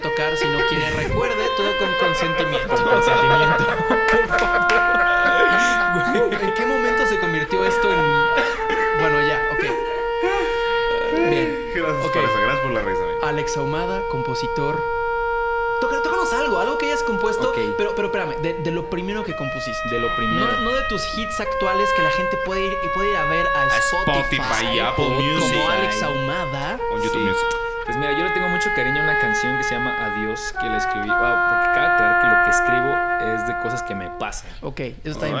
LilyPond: \new Staff \with { instrumentName = "oboe" } { \time 4/4 \tempo 4 = 56 ais'4 c''4. ais'4 a'8 | f'2 a'4 ais'4 | a'4 ais'2 c''4 | ais'1~ |
ais'2 dis''2 | c''4 cis''2 c''4~ | c''4 ais'4 gis'2~ | gis'8 fis'8 f'2. | }